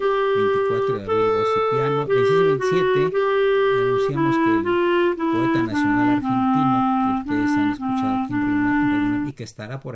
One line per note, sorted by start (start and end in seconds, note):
0.00 1.01 G4
1.06 2.07 A4
2.07 2.58 G4
2.58 3.09 F#4
3.11 4.13 G4
4.13 4.63 E4
4.63 5.14 F4
5.16 5.68 E4
5.69 6.20 D4
6.20 7.24 C4
7.24 7.76 D4
7.77 8.28 C4
8.28 9.31 D4